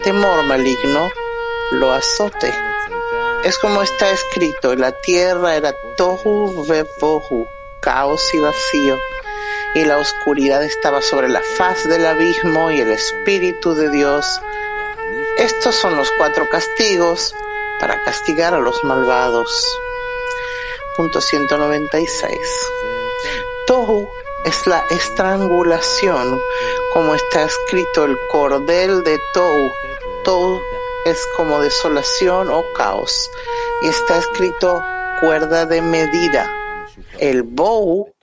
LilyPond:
\new Staff \with { instrumentName = "oboe" } { \time 4/4 \tempo 4 = 52 ais'8 b'8 ais'4 gis'8 ais'8 c''4 | cis''2. c''4 | gis'4 a'2. | fis'8 gis'8 a'2 gis'4 |
ais'4 b'4 cis''4 b'4~ | b'4 cis''4 b'2~ | b'4 cis''4 b'2~ | b'4 ais'4 fis'4 gis'4 | }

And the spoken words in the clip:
temor maligno, lo azote. Es como está escrito, la tierra era tohu vepohu, caos y vacío, y la oscuridad estaba sobre la faz del abismo y el Espíritu de Dios. Estos son los cuatro castigos para castigar a los malvados. Punto 196. Tohu es la estrangulación, como está escrito el cordel de Tohu. Tohu es como desolación o caos. Y está escrito cuerda de medida. El bow